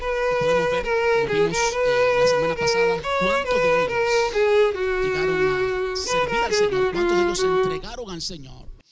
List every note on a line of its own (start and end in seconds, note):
0.00 0.83 B4
0.83 1.26 A#4
1.28 1.50 G#4
1.50 1.71 A#4
1.71 2.55 B4
2.55 2.99 A#4
3.03 3.44 C#5
3.44 3.87 B4
3.87 4.31 A#4
4.33 4.74 G#4
4.74 6.05 F#4
6.06 6.27 B4
6.27 6.49 A#4
6.49 6.71 G#4
6.71 6.93 F#4
6.94 7.37 F4
7.37 7.81 F#4